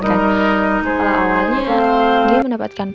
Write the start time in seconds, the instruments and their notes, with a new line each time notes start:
0.00 bassoon G3, clarinet D#4, oboe A#4, flute D#5
0.81 bassoon G#3, oboe G#4, flute C5
1.63 bassoon A3, clarinet C4, oboe C5, flute F5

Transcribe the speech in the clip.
kan. Uh, awalnya dia mendapatkan